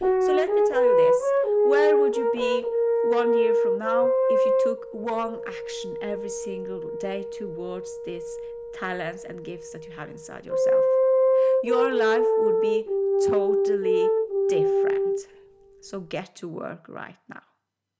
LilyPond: \new Staff \with { instrumentName = "horn" } { \time 4/4 \tempo 4 = 126 fis'4 gis'8 b'4 cis''8 gis'4~ | gis'8 ais'8 b'8 ais'2~ ais'8 | c''2 ais'2~ | ais'1~ |
ais'1~ | ais'2 c''2~ | c''8 ais'8 a'2 g'4~ | g'4 a'4 g'2 | }